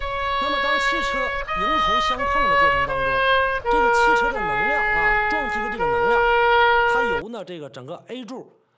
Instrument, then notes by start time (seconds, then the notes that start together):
oboe
0.00 C#5
1.47 D#5
2.17 C#5
2.88 C5
3.64 A#4
4.34 G#4
5.78 A#4